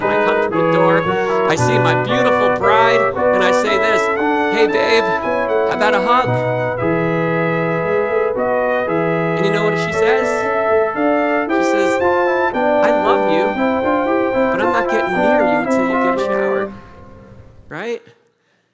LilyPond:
<<
  \new Staff \with { instrumentName = "trumpet" } { \time 4/4 \tempo 4 = 115 b'4 cis''2 b'4 | d''4 e''4 d''4 e''4 | fis''4 a''4 gis''8 fis''4.~ | fis''4 e''2. |
dis''4 e''2.~ | e''4 f''4 g''4 a''4 | g''1 | a''8 g''4 f''8 e''4 d''4 | }
  \new Staff \with { instrumentName = "horn" } { \time 4/4 gis'8 ais'8 b'4 ais'4 fis'4 | b'4 cis''4 b'4 a'4~ | a'2 cis''4 b'4~ | b'1~ |
b'2. cis''8 d''8 | e''4 d''4 c''2 | d''4 b'4 c''2~ | c''4 d''4 c''2 | }
  \new Staff \with { instrumentName = "trombone" } { \time 4/4 dis'4 gis'4 fis'8 e'8 d'4 | fis'4 g'4 fis'4 e'4 | d'4 e'2. | dis'4 gis'2. |
fis'4 gis'2 a'4~ | a'2 g'4 f'8 e'8 | d'2 e'8 f'8 g'8 e'8 | f'8 e'8 d'4 e'8 f'8 g'4 | }
  \new Staff \with { instrumentName = "tuba" } { \time 4/4 gis4 e4 fis4 b,4 | b4 ais4 b4 cis'4 | d'4 cis'4 b8 a8 b4 | b,4 e2 gis8 a8 |
b4 e2 a8 b8 | cis'8 a8 d'4 e'4 f'4 | b4 g4 c'8 d'8 e'8 c'8 | f'4 b4 c'4 g4 | }
>>